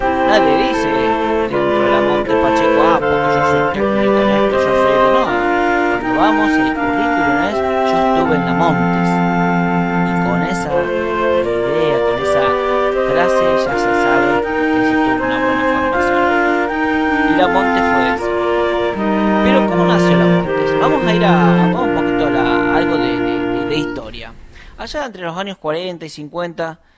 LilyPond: <<
  \new Staff \with { instrumentName = "clarinet" } { \time 4/4 \tempo 4 = 80 c''2 d''4 c''4 | f''4 d''4 dis''4 f''4 | g''4 f''4 e''4 f''4~ | f''2~ f''16 c''4 d''8.~ |
d''4~ d''16 dis''4 f''4 g''8.~ | g''16 gis''4 f''4 g''4 f''8.~ | f''16 d''4 dis''4 d''4 c''8.~ | c''4 ais'2. | }
  \new Staff \with { instrumentName = "flute" } { \time 4/4 g'4 a'4 b'4 a'8 b'8 | c''4 b'4 c''4 ais'4~ | ais'2 g'4 a'4~ | a'2~ a'16 c''4 ais'8.~ |
ais'16 d''4 c''4 ais'4.~ ais'16~ | ais'16 c''4. ais'4. a'8.~ | a'16 ais'2.~ ais'8.~ | ais'8 a'8 f'2. | }
  \new Staff \with { instrumentName = "clarinet" } { \time 4/4 e'2 f'4 e'4 | a'4 g'2 f'4 | dis'4 d'4 c'2~ | c'2~ c'16 f'4.~ f'16~ |
f'16 g'2 f'4 dis'8.~ | dis'4~ dis'16 f'4 dis'8 d'8 c'8.~ | c'16 f'4 dis'4 f'4 g'8. | f'8. dis'16 d'2. | }
  \new Staff \with { instrumentName = "cello" } { \time 4/4 c'4 a4 gis4 a4 | d4 g4 c'4 d'4 | dis'4 ais4 c'4 f4~ | f2~ f16 a4 ais8.~ |
ais16 b4 c'4 d'4 dis'8.~ | dis'16 c'4 d'4 dis'4 f'8.~ | f'16 ais4 g4 f4 dis8. | f4 ais,2. | }
>>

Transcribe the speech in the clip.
nadie dice dentro de la Montes Pacheco, ah, porque yo soy técnico en esto, yo soy de... No, cuando vamos, el currículum es, yo estuve en la Montes. Y con esa idea, con esa frase, ya se sabe que se tuvo una buena formación. Y la Montes fue eso. Pero ¿cómo nació la Montes? Vamos a ir a, vamos un poquito a, la, algo de, de, historia. Allá entre los años 40 y 50,